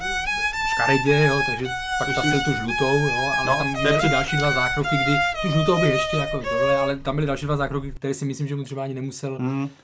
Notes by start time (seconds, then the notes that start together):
0.00 F#5
0.26 G#5
0.53 A5
1.05 G#5
1.64 F#5
2.67 G#5
3.74 D#5
3.99 F5
4.27 F#5
4.83 F5
5.34 D#5
6.43 C#5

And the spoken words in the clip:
škaredě, jo, takže pak Což tasil tu žlutou, jo, ale no, tam měl před... další dva zákroky, kdy tu žlutou by ještě jako tohle, ale tam byly další dva zákroky, které si myslím, že mu třeba ani nemusel, hmm.